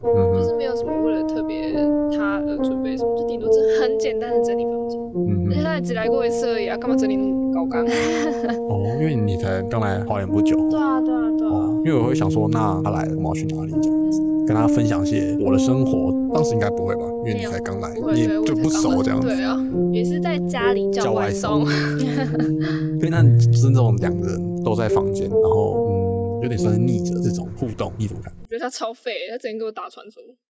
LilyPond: \new Staff \with { instrumentName = "tuba" } { \time 4/4 \tempo 4 = 70 ais4 dis'4 d'4 c'8 ais8 | a4 ais4 f4 ais4 | c'4 ais2. | dis'2 dis2 |
dis'4 d'4 c'4 ais4~ | ais4 dis'4 c'4 f4 | g4 d4 dis4 ais,4 | f4 g8 a8 ais4 f4 | }